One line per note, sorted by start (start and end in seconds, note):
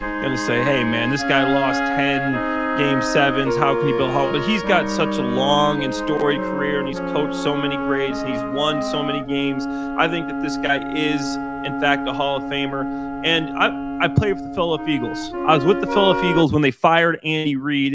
0.00 1.16 G#3
0.00 1.16 D#4
0.00 3.46 G#4
0.00 1.15 C5
1.16 2.31 C#4
1.16 2.31 F5
2.31 3.44 C4
2.31 3.43 D#4
2.31 3.46 D#5
3.43 4.01 A#3
3.43 4.58 F4
3.43 5.75 A#4
3.43 5.76 C#5
4.01 4.58 G#3
4.62 5.78 G3
4.62 6.91 D#4
5.75 6.35 G#3
5.75 15.85 G#4
5.75 6.92 C5
6.35 6.90 F#3
6.90 7.48 F3
6.90 8.64 C#4
6.90 8.08 C#5
7.52 8.08 C#3
8.08 9.22 G#3
8.08 9.22 D#5
8.65 9.23 C4
9.22 15.28 C#3
9.22 14.71 C#4
9.22 16.43 F5
14.73 15.29 D#4
15.29 16.43 C#4
15.29 15.87 F4
15.87 16.43 F#4
15.87 16.43 A#4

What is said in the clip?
gonna say, "Hey, man, this guy lost ten game sevens. How can he build Hall?" But he's got such a long and storied career, and he's coached so many greats, and he's won so many games. I think that this guy is, in fact, a Hall of Famer. And I, I played with the Philadelphia Eagles. I was with the Philadelphia Eagles when they fired Andy Reid.